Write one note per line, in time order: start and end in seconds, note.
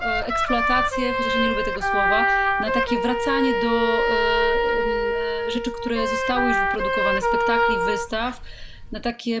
0.00 0.22 F5
0.29 0.47 E5
0.47 0.91 D5
0.91 1.78 C5
1.80 2.66 G4
2.66 2.86 C5
2.86 5.91 A#4
5.95 6.34 C5
6.34 6.77 G4
6.78 7.21 C5
7.21 8.08 A#4